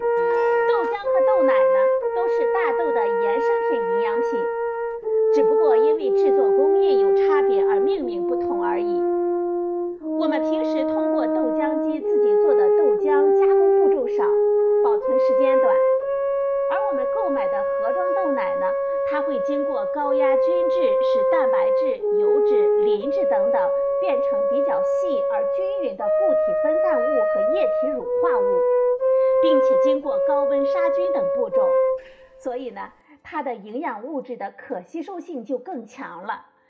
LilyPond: \new Staff \with { instrumentName = "horn" } { \time 4/4 \tempo 4 = 60 ais'4 c''4 ais'2~ | ais'4 a'4 g'2 | f'2 dis'2 | gis'4 g'4 gis'4 c''4 |
cis''1 | c''2 gis'4 cis''4~ | cis''2 dis''2 | b'4 c''4 cis''4. c''8 | }